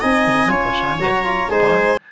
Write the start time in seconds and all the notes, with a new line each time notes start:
0.00 C4 D#4 D#5 G#5
0.48 C#4 F4 C#5
0.98 F#3 F#4 A#5
1.24 F4
1.49 G#3 D#4 C5 G#5